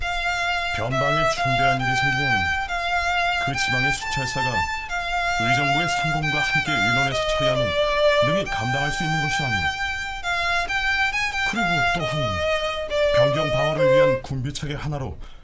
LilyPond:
\new Staff \with { instrumentName = "violin" } { \time 4/4 \tempo 4 = 135 f''2 e''4 f''4 | g''2 f''2 | g''4 a''2 f''4~ | f''2 g''4 f''4 |
dis''4 d''2 g''4~ | g''2. f''4 | g''4 gis''8 g''8 f''4 dis''4~ | dis''4 d''4 dis''4 c''4 | }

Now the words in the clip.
변방에 중대한 일이 생기면 그 지방의 순찰사가 의정부의 상공과 함께 의논해서 처리하면 능히 감당할 수 있는 것이 아니오. 그리고 또한 변경 방어를 위한 군비체계 하나로